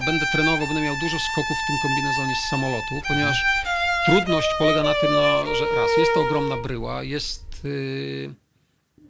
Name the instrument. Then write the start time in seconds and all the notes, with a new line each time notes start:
violin
0.00 G5
0.60 A5
3.03 G5
3.64 F5
4.26 D#5
4.83 D5
5.45 A#4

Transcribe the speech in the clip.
Będę trenował, będę miał dużo skoków w tym kombinezonie z samolotu, ponieważ mhm Trudność polega na tym, no, że raz, jest to ogromna bryła, jest. Yy,